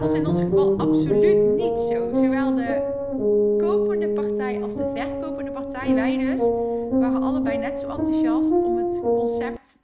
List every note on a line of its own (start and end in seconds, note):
0.00 0.25 D#3
0.26 0.50 F3
0.50 0.77 G3
0.78 1.05 D#3
1.09 1.59 G#3
1.59 2.12 A#3
2.12 2.65 C4
2.66 3.18 C#4
3.18 4.75 G#3
4.75 5.81 C#4
5.85 6.38 C4
6.38 6.90 A#3
6.90 7.43 C4
7.44 7.97 C#4
7.97 8.50 D#4
8.50 9.03 F4
9.03 9.56 A#3